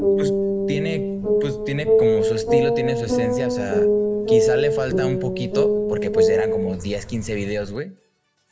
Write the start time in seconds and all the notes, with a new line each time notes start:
0.00 G3
1.24 G#3
1.85 A3
2.47 A#3
3.09 B3
3.69 G#3
4.26 A3
4.90 F#3
5.52 G#3
6.13 A3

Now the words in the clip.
pues tiene, pues tiene como su estilo, tiene su esencia, o sea, quizá le falta un poquito, porque pues eran como 10, 15 videos, güey.